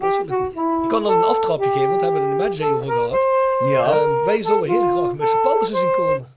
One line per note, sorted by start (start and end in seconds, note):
0.00 0.26 G4
0.27 0.52 F#4
0.53 1.05 E4
1.05 1.56 A4
1.56 2.58 G4
2.58 2.84 A4
2.86 3.10 A#4
3.10 3.88 C5
3.88 4.39 A#4
4.43 4.64 A4
4.64 5.16 F4
5.18 5.70 A4
5.72 6.20 C5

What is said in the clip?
Dat is wel een goeie. Ik kan al een aftrapje geven, want we hebben het in de matchday over gehad. Ja. Uh, wij zouden heel graag Mitchell Paulussen zien komen.